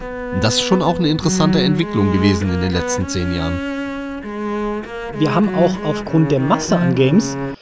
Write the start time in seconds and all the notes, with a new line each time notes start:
0.00 B3
1.21 F#3
1.80 G#3
2.43 A#3
2.72 B3
3.01 C#4
4.23 G#3
4.84 A#3
5.13 G#3
5.44 F#3
5.76 G#3
6.07 C#3
6.37 D#3
6.68 F3
6.94 C#3